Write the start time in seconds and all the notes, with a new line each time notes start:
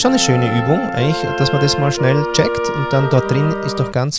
0.00 F3 C4 A4 F5
0.96 A3 F4 C5
1.94 A#3 A#4 D5
2.91 A3 G4 D#5
3.21 G3